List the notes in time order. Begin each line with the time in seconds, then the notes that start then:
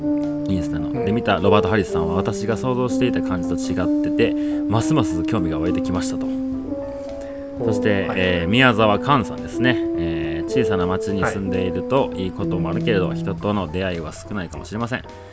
0.00 D4
0.94 A#3
1.42 A3
1.87 G3
2.88 C4
3.80 D4
4.76 D#4
5.68 C4
6.67 C#4
7.61 B3
9.52 E4
10.47 A3
11.45 B3
12.38 E3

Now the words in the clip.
インスタの、うんで見たロバート・ハリスさんは私が想像していた感じと違っててますます興味が湧いてきましたと。そして、はい。えー宮沢寛さんですね、えー小さな町に住んでいるといいこともあるけれど、人との出会いは少ないかもしれません